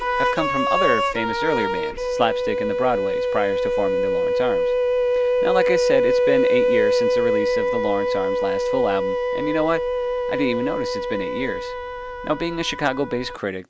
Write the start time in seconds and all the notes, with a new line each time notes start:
0.00 B4
0.36 C#5
1.14 A#4
1.96 B4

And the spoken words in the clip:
have come from other famous earlier bands, Slapstick and the Broadways, prior to forming the Lawrence Arms. Now, like I said, it's been eight years since the release of the Lawrence Arms' last full album, and you know what? I didn't even notice it's been eight years. Now, being a Chicago-based critic,